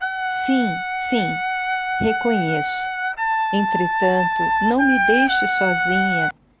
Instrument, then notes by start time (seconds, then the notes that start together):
trumpet
0.00 F#5
3.17 A5
4.77 G5
5.28 F#5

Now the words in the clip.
Sim, sim, reconheço. Entretanto, não me deixe sozinha.